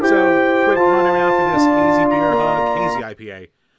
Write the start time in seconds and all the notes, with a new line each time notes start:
0.00 E4 G4 C5 G5
0.75 F4 A5
1.53 D4 D5
2.09 A#5
2.28 A#3